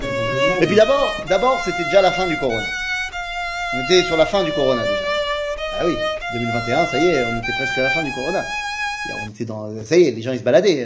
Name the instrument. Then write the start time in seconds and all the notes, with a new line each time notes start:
violin
0.01 C#5
0.62 D#5
1.27 F5
2.49 F#5
3.12 F5
4.32 D5
5.57 D#5
6.20 F5
7.42 G5
8.04 G#5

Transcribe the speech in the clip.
Et puis d'abord, d'abord, c'était déjà la fin du corona. On était sur la fin du corona déjà. Ah oui, 2021, ça y est, on était presque à la fin du corona. Et on était dans, ça y est, les gens ils se baladaient.